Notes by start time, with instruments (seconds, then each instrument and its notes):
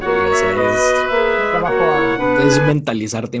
0.00 bassoon A#3, clarinet F#4, oboe C#5, trumpet F#5
0.31 trumpet E5
0.54 bassoon B3, oboe B4, trumpet D#5
1.07 bassoon A#3, clarinet G#4, trumpet E5
1.37 bassoon G#3
1.64 bassoon A#3, clarinet F#4, oboe C#5, trumpet F#5
1.93 clarinet E4
2.17 bassoon B3, clarinet D4, oboe B4
2.50 trumpet G#5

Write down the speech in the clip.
güey. O sea, es, Trabajo arduo. es mentalizarte